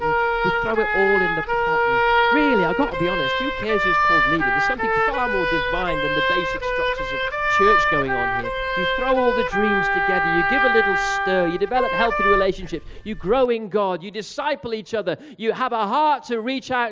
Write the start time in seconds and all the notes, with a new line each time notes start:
0.00 A#4
0.74 G#4
1.47 A#4
2.92 C5
3.68 D5
4.39 G4
4.78 A4
5.12 B4
5.86 C5
6.61 B4
6.96 C5
7.31 D5
8.07 G4
8.43 C5
9.15 B4
9.50 G4
11.75 C5
12.09 D5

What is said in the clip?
And we throw it all in the pot. And really, I've got to be honest, who cares who's called leader? There's something far more divine than the basic structures of church going on here. You throw all the dreams together, you give a little stir, you develop healthy relationships, you grow in God, you disciple each other, you have a heart to reach out